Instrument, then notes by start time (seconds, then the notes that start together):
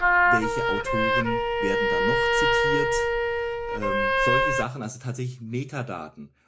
oboe
0.00 F4
0.40 A#4
0.85 C5
1.24 A#4
3.81 C5